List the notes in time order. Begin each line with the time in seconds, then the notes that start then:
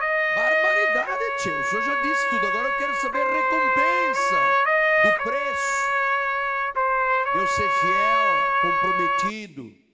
0.00 D#5
1.06 C#5
3.13 C5
4.14 C#5
4.65 D#5
5.18 C#5
6.75 C5
7.25 C#5